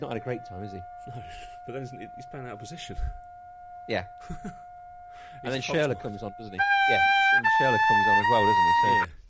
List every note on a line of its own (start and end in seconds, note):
0.00 6.58 F5
6.58 7.40 G5
7.43 8.22 A5
8.22 9.04 A#5